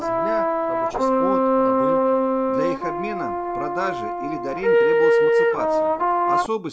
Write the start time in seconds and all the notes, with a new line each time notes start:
0.00 E4
0.97 C4
2.79 F4
4.62 A#4
5.56 D#4
5.99 F4